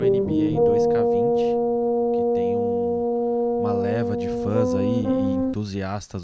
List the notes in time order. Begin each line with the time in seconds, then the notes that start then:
0.00 G3
0.26 D#3
0.54 A#3
4.53 B3
5.04 C4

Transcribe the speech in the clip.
o NBA 2K20, que tem um, uma leva de fãs aí e entusiastas